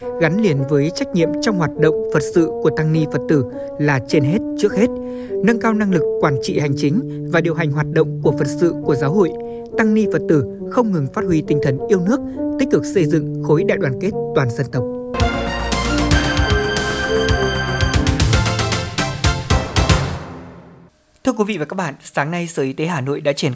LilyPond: \new Staff \with { instrumentName = "tuba" } { \time 4/4 \tempo 4 = 102 b4 cis'4 d'4 a4 | ais4 b4 cis'4 d'4 | b4 g4 a4 d4~ | d2 d'4 ais4~ |
ais8 a8 g4 fis4 g8 a8 | ais8 c'8 d'4 d4 g4 | ais4 b4 cis'4 d'4 | gis4 a8 g8 fis8 d8 a,4 | }